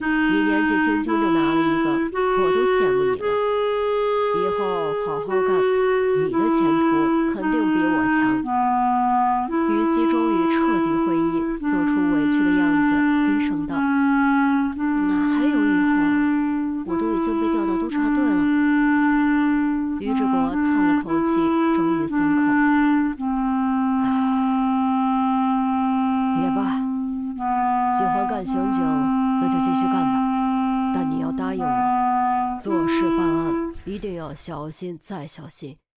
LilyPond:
\new Staff \with { instrumentName = "clarinet" } { \time 4/4 \tempo 4 = 57 dis'4 e'4 fis'4 gis'4~ | gis'4 fis'4 e'4 dis'4 | b4 e'2 d'4~ | d'4 cis'4 d'2 |
e'4 d'2 c'8 d'8 | e'4 d'4 c'2~ | c'2 b4 c'4~ | c'2 b4 e'4 | }